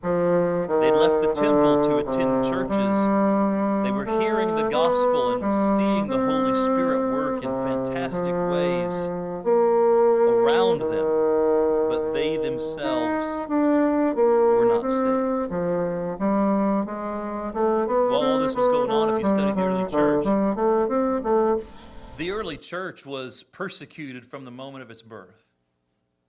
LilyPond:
\new Staff \with { instrumentName = "bassoon" } { \time 4/4 \tempo 4 = 89 f4 dis4 d4 c4 | g2 a4 b4 | g4 c'2 c4 | f2 ais2 |
dis2. dis'4 | d'4 ais4 c'4 f4 | g4 gis4 a8 b8 c'8 b8 | a8 g8 fis8 d8 g8 a8 c'8 a8 | }